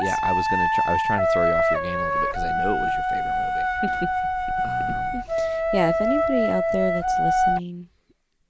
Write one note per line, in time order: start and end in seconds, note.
0.00 1.17 A5
1.17 1.74 E5
1.74 2.32 C#5
2.33 5.24 F#5
5.27 7.01 E5
7.01 7.59 F#5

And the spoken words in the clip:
Yeah, I was gonna. Try, I was trying to throw you off your game a little bit because I know it was your favorite movie. um, Yeah, if anybody out there that's listening